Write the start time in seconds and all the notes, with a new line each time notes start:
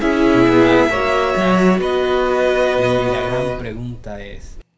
0.00 C#4 E4 G#4 E5
0.47 B3
0.89 A#3 F#4 C#5
1.36 F#3
1.79 B3 B4 D#5